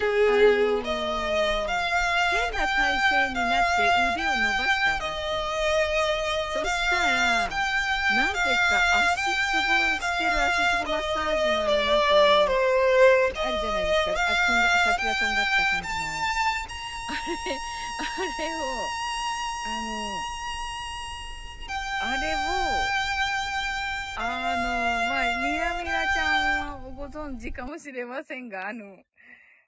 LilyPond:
\new Staff \with { instrumentName = "violin" } { \time 4/4 \tempo 4 = 72 gis'4 dis''4 f''4 g''4 | f''4 g''4 dis''2 | f''4 g''4 f''4 g''4 | f''4 dis''4 d''4 c''4 |
dis''4 f''4 g''4 a''4 | ais''1~ | ais''2 g''2~ | g''4 f''2 g''4 | }